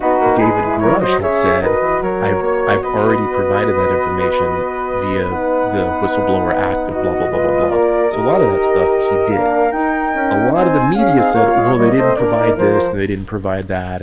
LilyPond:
<<
  \new Staff \with { instrumentName = "flute" } { \time 4/4 \tempo 4 = 148 b'2 cis''8 dis''8 e''4 | dis''4 cis''2 dis''4~ | dis''1~ | dis''4 fis''2.~ |
fis''4 dis''2 d''4 | dis''2. f''4 | g''2 gis''4 f''4~ | f''4 dis''4 d''4 c''4 | }
  \new Staff \with { instrumentName = "flute" } { \time 4/4 fis'4 gis'4 ais'8 c''8 cis''4 | b'4 ais'4 cis''4 b'4~ | b'1~ | b'1~ |
b'4 fis'4 b'4 ais'4~ | ais'1~ | ais'2 c''4 gis'4 | cis''4. c''8 ais'2 | }
  \new Staff \with { instrumentName = "horn" } { \time 4/4 dis'4. e'4 fis'8 gis'4 | fis'1~ | fis'1~ | fis'4 dis'2.~ |
dis'2 f'2 | g'2. d'4 | dis'2. cis'8 dis'8 | f'4 ais8 c'8 d'8 dis'8 f'4 | }
  \new Staff \with { instrumentName = "bassoon" } { \time 4/4 b8 ais8 gis4 fis4 cis4 | dis8 e8 fis4 ais4 b4~ | b1~ | b1~ |
b2 gis4 ais4 | dis2. ais4 | dis'4 cis'4 c'4 cis'8 c'8 | ais8 gis8 g8 a8 ais4 f4 | }
>>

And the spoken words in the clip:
David Grush had said, "I've I've already provided that information via the Whistleblower Act of blah blah blah blah blah." So a lot of that stuff he did. A lot of the media said, "Well, they didn't provide this and they didn't provide that